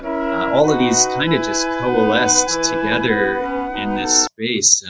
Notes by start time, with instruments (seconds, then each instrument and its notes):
0.00 bassoon C#4, clarinet E4, oboe A#4, flute E5
0.60 bassoon D#4, clarinet F#4, oboe B4, flute F#5
1.23 clarinet E4, bassoon E4, flute G#5
1.84 bassoon B3, clarinet D#4, flute F#5
2.46 bassoon E3, clarinet E4, flute G#5
3.07 bassoon B3, flute F#5
3.39 clarinet C#4
3.69 bassoon B2, clarinet D#4
4.01 oboe A4